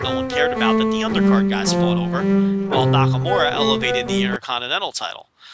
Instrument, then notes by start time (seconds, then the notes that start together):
double bass
0.02 C4
0.30 B3
0.55 A3
1.11 G3
1.65 F3
2.17 G3
2.75 C3
3.26 B3
3.57 A3
3.81 B3
4.06 G3